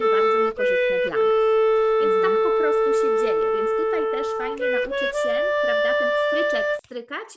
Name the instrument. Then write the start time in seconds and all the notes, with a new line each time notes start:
clarinet
0.00 A4
0.57 B4
1.12 A4
4.59 B4
4.90 C#5
5.13 D5